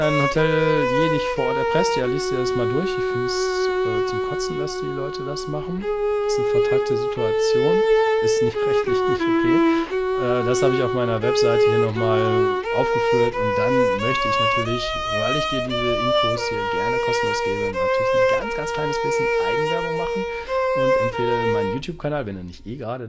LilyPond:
\new Staff \with { instrumentName = "violin" } { \time 4/4 \tempo 4 = 88 cis''8 b'4. ais'4 fis'4~ | fis'1~ | fis'8 gis'2 a'4.~ | a'8 gis'8 fis'8 e'4 fis'4.~ |
fis'8 gis'4 fis'4 ais'4 b'8~ | b'8 cis''4 dis''4. d''4 | ais'2 c''4 ais'4~ | ais'2 c''4 ais'4 | }